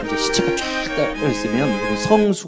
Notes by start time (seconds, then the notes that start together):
0.00 D#4 A#4 G5
0.08 G4
0.32 C#4 F4
0.58 C4 D#4 D#5
0.86 A#3 C#5
1.14 G#3 C5 G#5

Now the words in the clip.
이제 시체가 쫙 있으면 이런 성수